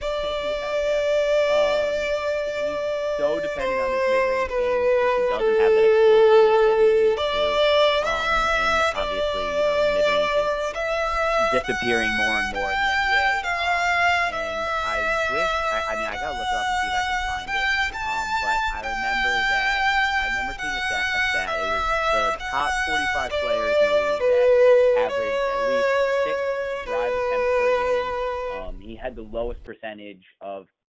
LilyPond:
\new Staff \with { instrumentName = "violin" } { \time 4/4 \tempo 4 = 67 d''1 | c''4 b'4 a'2 | d''4 e''4 d''2 | e''4 fis''4 g''4 f''4 |
e''2 fis''4. g''8 | a''4 g''2 fis''4 | e''4 fis''4 d''4 b'4 | cis''2 b'2 | }